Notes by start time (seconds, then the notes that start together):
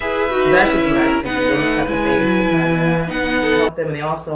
0.00 E4 G#4 B4 E5
0.30 D#4 F#4
0.62 C#4 E4
0.94 A#4
1.23 B3 D#4 B4 F#5
1.55 A3
1.86 G#3 E4 G#5
2.17 F#3
2.50 E3
3.07 B3 D#4 F#5
3.41 A4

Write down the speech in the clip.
so that's just what I do. We do those type of things to kind of um, help them, and they also